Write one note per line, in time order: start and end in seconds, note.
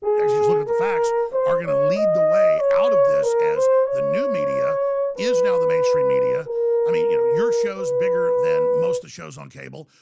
0.02 0.66 G#4
0.66 1.30 A#4
1.31 1.64 C5
1.64 1.95 C#5
1.95 2.58 D#5
2.58 3.22 C#5
3.22 3.55 A#4
3.55 3.86 C5
3.86 5.15 C#5
5.16 6.45 B4
6.46 7.75 A#4
7.76 9.02 B4